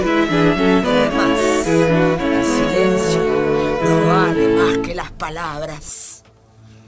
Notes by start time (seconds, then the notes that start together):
0.00 G#3 E4 B4 E5
0.29 E3 D4 G#4
0.55 F#3 C#4 A4
0.82 G#3 B3 B4 D5
1.09 A3 C#4 E4 C#5
1.37 D#4 F#4
1.64 E3 E4 G#4 B4
1.88 D4 F#4
2.18 A3 C#4 E4 C#5
2.44 G#3 B3
2.71 F#3 A3 F#4
3.03 E3
3.24 D3 B4
3.79 E3 G#3 E4
4.32 A2 C#4 A4